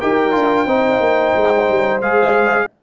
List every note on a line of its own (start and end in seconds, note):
0.00 0.35 D#4
0.00 0.31 G4
0.00 0.66 A#4
0.00 2.00 G5
0.31 0.66 D4
0.31 0.64 F4
0.66 0.99 C4
0.66 2.01 D#4
0.66 2.66 C5
1.00 1.33 A#3
1.35 1.68 G#3
1.68 2.01 G3
2.01 2.66 G#3
2.01 2.66 G#4
2.01 2.66 F5